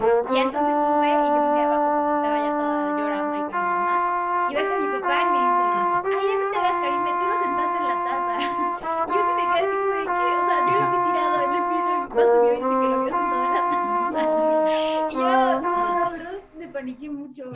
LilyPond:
\new Staff \with { instrumentName = "trombone" } { \time 4/4 \tempo 4 = 119 ais8 c'8 d'2.~ | d'2. f'4~ | f'4 g'4 f'2 | g'4 f'2.~ |
f'4. e'8 f'4 g'4 | f'1 | ais4 c'4 f'2 | dis'2 c'4 f'4 | }